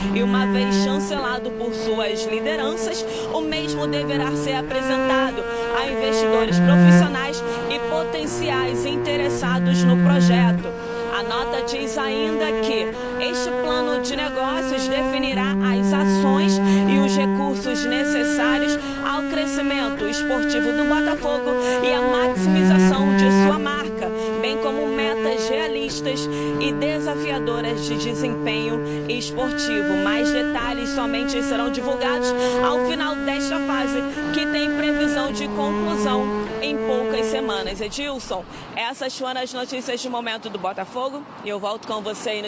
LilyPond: \new Staff \with { instrumentName = "cello" } { \time 4/4 \tempo 4 = 51 g4 a2 d4 | c'8 ais8 a8 f8 ais4 ais,4 | f4 ais4 a4 b4 | c'4 g2 d'4 |
cis'4 d'4 b4 fis8 g8 | a2 d2~ | d4 d'4 cis'4 b4 | cis'4 d'4 gis4 a4 | }